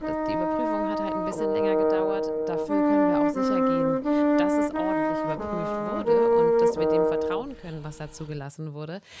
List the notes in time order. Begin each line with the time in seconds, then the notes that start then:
0.00 D#4
1.35 D#3
2.67 D4
3.33 C4
4.03 D4
4.72 D#4
5.37 G#3
6.04 A#3
6.75 D#3